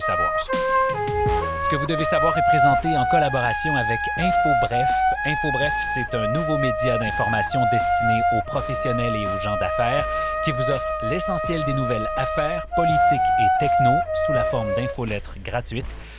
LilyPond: \new Staff \with { instrumentName = "flute" } { \time 4/4 \tempo 4 = 128 dis''4 c''4 gis'4 cis''4 | dis''4 f''4 fis''4 gis''4~ | gis''4 f''4 fis''4 gis''4~ | gis''4 dis''2 gis''4 |
f''2 dis''2~ | dis''1~ | dis''2. f''4 | fis''4 f''4 dis''4 cis''4 | }